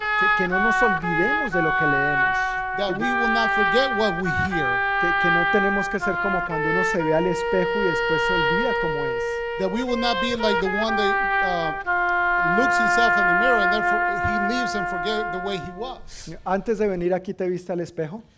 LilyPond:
\new Staff \with { instrumentName = "oboe" } { \time 4/4 \tempo 4 = 120 gis'4 fis'4 gis'4 fis'4~ | fis'2 g'2~ | g'8 fis'8 g'2. | f'4 a'4 ais'2~ |
ais'2.~ ais'8. c''16~ | c''8. ais'8 gis'8 g'2 f'16~ | f'1~ | f'1 | }